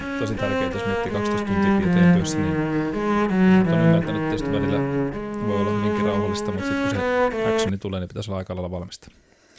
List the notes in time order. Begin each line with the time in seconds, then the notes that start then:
0.00 C#4
0.37 C4
0.72 A#3
1.09 G#3
1.45 G3
1.84 F3
2.20 D#3
2.93 G#3
3.29 F#3
3.65 E3
4.04 D#3
4.39 C#3
5.12 G#3
6.59 C#4
6.95 B3
7.31 A3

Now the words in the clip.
tosi tärkeitä, jos miettii 12 tuntiakin ja teidän työssä, niin mitä nyt on ymmärtänyt, tietysti välillä voi olla hyvinkin rauhallista, mutta sitten kun se actioni tulee, niin pitäisi olla aika lailla valmista.